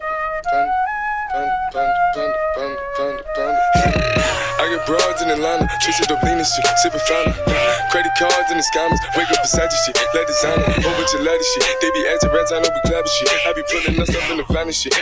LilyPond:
\new Staff \with { instrumentName = "flute" } { \time 4/4 \tempo 4 = 139 dis''4 f''8 fis''8 gis''4 fis''4 | f''4 dis''4 cis''4. dis''8 | f''4 dis''4 cis''4 dis''4 | f''8 fis''8 gis''4 fis''4 f''4 |
dis''4 d''4 g''2 | a''4 g''8 f''8 e''4 d''4~ | d''4 c''4 b'4 c''4 | d''4 e''4 d''2 | }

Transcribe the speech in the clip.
Panda, I get broads in Atlanta, twisted up lean and shit, sipping fountain. Credit cards and the scammers, wake up beside shit, let designer, whole bunch of ladder shit. They be acting rats, I know we clapping shit. I be pulling us up in the finest shit.